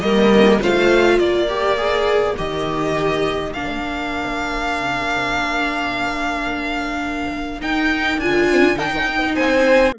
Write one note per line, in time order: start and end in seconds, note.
0.00 0.59 G3
0.00 0.60 A#3
0.00 0.61 A#4
0.00 0.58 D#5
0.60 1.19 A3
0.60 1.47 F4
0.60 1.16 C5
0.60 1.18 F5
1.16 2.35 A#3
1.16 9.31 A#4
1.16 2.35 D5
1.48 1.77 G4
1.77 2.35 G#4
2.36 3.55 D#3
2.36 3.53 G4
2.36 3.53 D#5
3.53 7.61 A#3
3.53 7.61 D4
3.53 7.61 F5
7.61 8.17 D#4
7.61 8.19 D#4
7.61 8.20 G5
8.17 8.75 D4
8.17 8.75 F4
8.17 8.78 G#5
8.75 9.92 D#4
8.75 9.36 D#4
8.75 9.35 G5
9.34 9.92 C4
9.34 9.92 C5
9.34 9.92 G#5